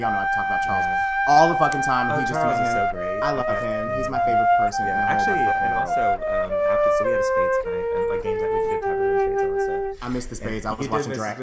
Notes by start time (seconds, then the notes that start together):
0.00 G5
2.33 F5
2.93 D#5
4.11 F5
4.71 G5
5.87 F5
6.17 D#5
6.49 D5
7.03 C5
7.64 A#4
8.24 A4
8.80 G4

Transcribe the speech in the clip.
Y'all know I talk about Charles Yeah. all the fucking time. Oh, he just Charles met is him. so great. I love Okay. him. He's my Mhm. favorite person in Yeah, the actually, and world. also um, after, so we had a spades night and like games night. We did taboo and spades and all that stuff, I missed the And spades. I was watching drag.